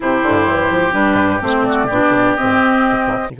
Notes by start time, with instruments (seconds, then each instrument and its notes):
0.00 bassoon C3, clarinet E4, oboe G4, flute C5
0.22 bassoon D3
0.47 bassoon E3
0.70 bassoon F3
0.92 bassoon G3, clarinet D4, flute B4
1.40 bassoon A3, clarinet C4, flute C5
1.65 oboe F#4, flute D5
1.86 bassoon B3, clarinet D4, oboe G4
2.35 bassoon C4, clarinet C4, flute D#5